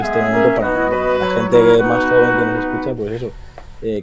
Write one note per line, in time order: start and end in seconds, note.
0.00 0.31 G#3
0.00 0.29 B3
0.00 0.59 G#4
0.00 0.59 E5
0.29 0.61 A#3
0.29 0.58 C#4
0.59 1.19 B3
0.59 0.74 D#4
0.59 0.90 F#4
0.59 1.18 D#5
0.74 0.88 E4
0.88 1.47 F#4
0.88 1.49 B4
1.19 1.76 F#3
1.19 1.78 C#5
1.48 1.78 E4
1.48 1.77 A#4
1.76 2.94 B2
1.76 2.97 D#4
1.76 2.95 F#4
1.76 2.95 B4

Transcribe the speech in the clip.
este momento para, la gente más joven que nos escucha, pues eso, eh,